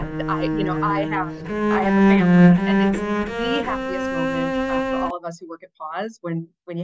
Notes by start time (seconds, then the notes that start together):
0.00 D#3
1.48 G#3
1.83 G3
2.19 F3
2.57 G3
2.95 G#3
3.27 A#3
3.66 C4